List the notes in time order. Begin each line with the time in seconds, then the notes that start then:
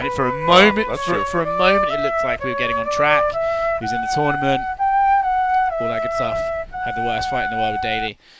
0.00 B4
0.95 C#5
1.44 D5
1.89 E5
2.39 C#5
2.84 D5
3.32 E5
3.80 F#5
4.78 G5
5.22 F#5
5.70 E5
6.71 F#5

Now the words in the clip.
And for a moment, that's for, for a moment, it looked like we were getting on track. He was in the tournament, all that good stuff. Had the worst fight in the world with Daly,